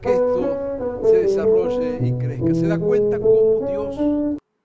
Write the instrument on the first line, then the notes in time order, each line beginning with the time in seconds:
tuba
0.04 B3
0.41 C#4
0.79 B3
1.02 A3
1.22 G3
1.41 A3
1.61 B3
1.99 B2
2.40 E3
2.79 G#3
3.21 A3
3.60 C#4
3.96 D4